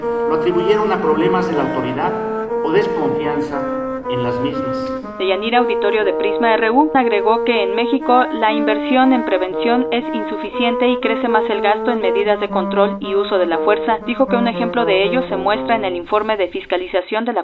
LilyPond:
\new Staff \with { instrumentName = "bassoon" } { \time 4/4 \tempo 4 = 120 ais4 a4 ais4 dis'4 | a4 ais2 c'4 | b4 c'4 gis4 ais4 | dis2 ais2 |
dis'4 d'4 dis'4 dis4 | dis'4 b4 c'8 ais8 a4 | ais8 gis8 g4 gis4 dis4 | gis8 g8 f8 e8 f8 f,8 c4 | }